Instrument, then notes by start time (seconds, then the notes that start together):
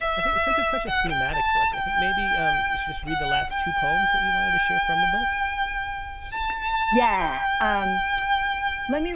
violin
0.01 E5
0.86 F#5
1.09 G5
1.32 A5
1.73 G5
3.06 F#5
3.50 G5
6.31 A5
7.17 G5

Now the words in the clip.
I think since it's such a thematic book, I think maybe um, you should just read the last two poems that you wanted to share from the book. Yeah. Um, let me